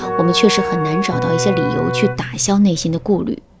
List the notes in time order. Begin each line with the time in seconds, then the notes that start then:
0.00 F#3 F#4 A#4 C#5
1.08 B2 B4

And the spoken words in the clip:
我们确实很难找到一些理由去打消内心的顾虑。